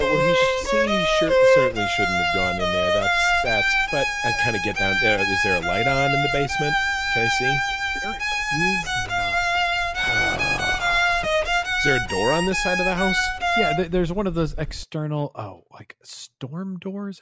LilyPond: \new Staff \with { instrumentName = "violin" } { \time 4/4 \tempo 4 = 139 c''4. cis''8 dis''4 c''4 | f''2 dis''4 f''4 | g''4 gis''2 g''4 | gis''4 f''2 g''4~ |
g''2. gis''4~ | gis''8 fis''8 f''2 fis''4 | gis''8 fis''8 f''4 dis''8 f''8 fis''4 | ais''4 gis''4 fis''4 f''4 | }